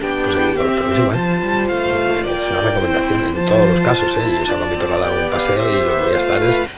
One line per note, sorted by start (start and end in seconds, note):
0.00 0.56 B3
0.00 0.56 D4
0.00 1.11 G4
0.00 0.56 G5
0.56 1.12 C4
0.56 1.11 E5
1.12 1.42 F3
1.12 2.78 F4
1.12 2.22 C5
1.12 1.68 A5
1.42 1.69 G3
1.68 2.24 A3
1.68 2.23 F5
2.22 2.80 A#3
2.22 2.78 D5
2.22 3.34 G5
2.79 3.34 C4
2.79 3.34 E4
2.79 4.46 C5
3.34 3.89 F3
3.34 5.03 F4
3.34 5.01 A5
3.89 4.17 F4
4.17 4.45 E4
4.45 4.73 D4
4.45 5.56 D5
4.74 5.01 C4
5.01 5.56 B3
5.01 6.10 G4
5.01 5.29 G5
5.31 5.57 F5
5.56 5.84 C4
5.56 6.39 C5
5.56 6.12 E5
5.84 6.11 B3
6.10 6.67 A3
6.10 6.66 F4
6.10 6.67 F5
6.39 6.67 B4